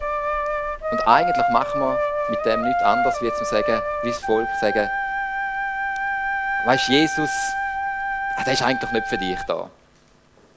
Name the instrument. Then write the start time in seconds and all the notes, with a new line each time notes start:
flute
0.00 D5
0.80 D#5
1.07 F5
1.60 D5
2.38 D#5
2.62 F5
3.13 D5
4.21 G5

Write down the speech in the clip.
Und eigentlich machen wir mit dem nichts anderes, wie zu sagen, wie das Volk sagen, weißt Jesus, der ist eigentlich nicht für dich da.